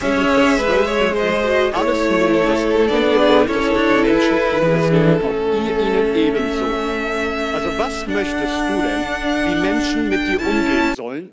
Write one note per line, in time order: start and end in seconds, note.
0.00 0.58 C#4
0.00 1.42 G#4
0.00 0.57 C#5
0.00 1.16 E5
0.57 1.73 G#3
0.57 0.86 B4
0.86 1.13 C#5
1.13 1.71 C5
1.13 1.74 D#5
1.42 1.71 F#4
1.73 2.89 A3
1.73 2.89 E4
1.73 2.30 C#5
1.73 2.87 C#5
2.31 3.17 A4
2.87 3.47 B3
2.87 3.46 D4
2.87 3.44 D5
3.17 3.46 G#4
3.46 3.75 C#4
3.46 4.90 E4
3.46 4.62 A4
3.46 4.05 C#5
3.75 4.03 D4
4.05 4.62 E4
4.05 4.91 B4
4.62 5.20 E3
4.62 5.19 G#4
4.90 5.19 D4
4.90 6.34 A4
5.19 8.07 A3
5.19 8.06 C#4
5.19 10.95 A4
6.34 8.07 E5
8.06 10.37 D4
8.06 10.38 D4
8.06 10.09 F#5
10.09 10.38 G5
10.38 10.95 C#4
10.38 10.95 E4
10.38 10.95 A5